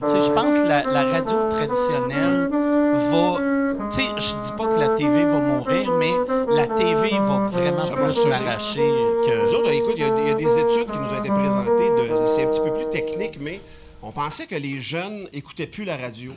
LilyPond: \new Staff \with { instrumentName = "bassoon" } { \time 4/4 \tempo 4 = 144 d4 d'4 c'4 a4 | b4 cis'4 d'2 | cis'4 gis2 a4 | d'4. c'8 b4 c'8 ais8 |
a4 g4 f4 c'8 ais8 | gis4 ais2. | a4 ais4 gis4 g4 | ais4 dis2. | }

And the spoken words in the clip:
Tu sais, je pense que la, la radio traditionnelle va. Tu sais, je dis pas que la TV va mourir, mais la TV va vraiment plus m'arracher que. Nous autres, écoute, il y a- il y, a des études qui nous ont été présentées. C'est un petit peu plus technique, mais on pensait que les jeunes écoutaient plus la radio.